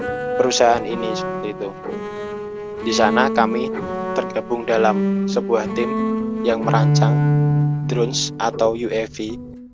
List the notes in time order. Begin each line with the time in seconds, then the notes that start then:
0.00 B3
0.90 F#3
1.90 G#3
2.81 A3
3.79 F#3
4.74 G3
5.69 A3
6.64 D3